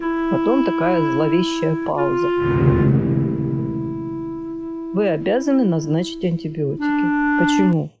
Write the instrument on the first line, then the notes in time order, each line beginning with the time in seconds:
clarinet
0.00 E4
1.94 F4
2.91 E4
6.78 D4